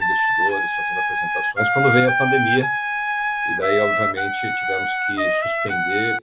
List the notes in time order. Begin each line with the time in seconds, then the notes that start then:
0.00 A5
0.50 G#5
1.55 F5
2.07 G5
2.61 G#5
3.61 E5
4.16 F#5
5.17 D#5
5.41 E5
5.69 F#5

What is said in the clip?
investidores, fazendo apresentações, quando veio a pandemia e daí, obviamente, tivemos que suspender,